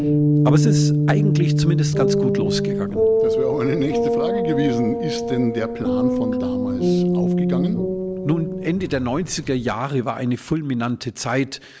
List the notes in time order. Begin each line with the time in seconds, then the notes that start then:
0.00 D3
1.93 G3
2.94 A3
3.90 A#3
5.84 B3
6.78 F3
7.76 F#3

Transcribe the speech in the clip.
Aber es ist eigentlich zumindest ganz gut losgegangen. Das wäre auch meine nächste Frage gewesen. Ist denn der Plan von damals aufgegangen? Nun, Ende der 90er Jahre war eine fulminante Zeit.